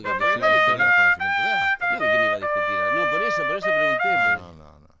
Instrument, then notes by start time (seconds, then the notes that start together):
trumpet
0.04 C5
0.19 D5
0.41 D#5
0.78 F5
1.19 G5
1.80 F5
1.99 D#5
2.41 D5
3.61 D#5
3.98 F5